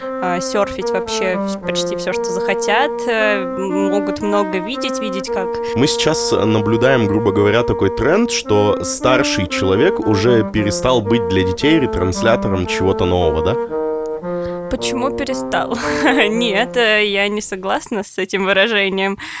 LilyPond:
\new Staff \with { instrumentName = "bassoon" } { \time 4/4 \tempo 4 = 114 c'4. ais8 a8 g8 f4 | ais2 c'4 d'4 | dis'4 c'4 ais2~ | ais1 |
c'4 d'4 c'8 ais8 a8 g8 | f4 ais4 a4 g4 | a4 ais4 dis4 f4 | ais,4 c4 d8 dis8 f4 | }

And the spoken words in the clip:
э, серфить вообще почти все, что захотят, э, могут много видеть, видеть как... Мы сейчас наблюдаем, грубо говоря, такой тренд, что старший человек уже перестал быть для детей ретранслятором чего-то нового, да? Почему перестал? Нет, э, я не согласна с этим выражением.